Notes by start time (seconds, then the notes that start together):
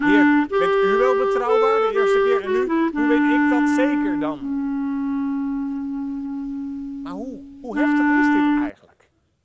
0.00 D4
0.49 G4
1.45 A4
1.93 G4
2.43 F#4
2.66 E4
2.92 D4
4.36 C#4
7.73 D4